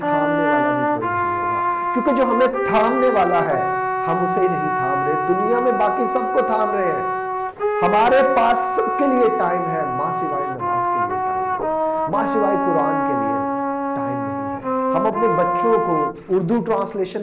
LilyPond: \new Staff \with { instrumentName = "trombone" } { \time 4/4 \tempo 4 = 119 d'2 f'2~ | f'4 g'2 fis'4~ | fis'1~ | fis'2. gis'4 |
fis'1~ | fis'4 f'4 fis'4 dis'4 | cis'1~ | cis'4 c'4 f'2 | }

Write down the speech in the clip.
تھامنے والا بھی کوئی نہیں ہوگا۔ کیونکہ جو ہمیں تھامنے والا ہے، ہم اسے ہی نہیں تھام رہے، دنیا میں باقی سب کو تھام رہے ہیں۔ ہمارے پاس سب کے لیے ٹائم ہے، ماں سوائے نماز کے لیے ٹائم نہیں ہے۔ ماں سوائے قرآن کے لیے ٹائم نہیں ہے۔ ہم اپنے بچوں کو اردو ٹرانسلیشن